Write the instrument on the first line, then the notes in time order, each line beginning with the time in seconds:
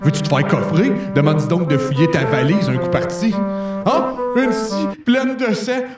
bassoon
0.00 G3
1.66 C4
1.93 B3
2.20 A3
2.49 G3
2.73 F3
3.30 G3
3.86 C4
4.15 B3
4.41 A3
4.68 G3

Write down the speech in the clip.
Veux-tu te faire coffrer? Demande donc de fouiller ta valise un coup parti. Ah, une scie pleine de sang.